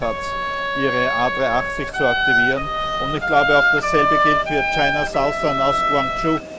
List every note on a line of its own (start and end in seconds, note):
0.00 1.92 C#5
1.93 2.56 F#5
2.56 3.19 D#5
3.20 3.82 F5
3.82 4.45 D5
4.45 5.09 G5
5.13 6.40 E5